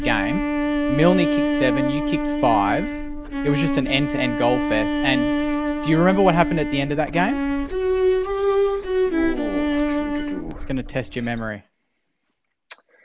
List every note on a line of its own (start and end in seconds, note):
0.00 3.30 D4
3.30 3.84 C#4
3.84 7.12 D4
7.12 7.67 C#4
7.70 8.24 F#4
8.24 8.79 G4
8.83 9.11 F#4
9.11 9.35 E4
9.35 10.45 D4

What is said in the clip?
game. Milne kicked seven, you kicked five. It was just an end-to-end goal fest. And do you remember what happened at the end of that game? Ooh, it's going to test your memory.